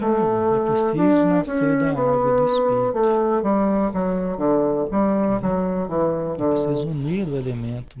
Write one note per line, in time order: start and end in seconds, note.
0.00 0.95 A3
0.95 1.44 D4
1.46 1.94 C#4
1.94 2.93 B3
2.93 3.42 A3
3.42 3.91 G3
3.93 4.37 F#3
4.37 4.86 D3
4.91 5.40 G3
5.41 5.88 F#3
5.88 6.37 E3
6.37 6.86 D3